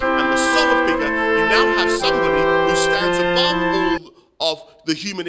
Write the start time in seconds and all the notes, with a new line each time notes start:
0.00 C4 E4 G4 C5
0.49 B3
0.97 A3 A4
1.53 F4
1.99 E3 G4 C5 G5
2.98 F3 F4 A5
3.48 E4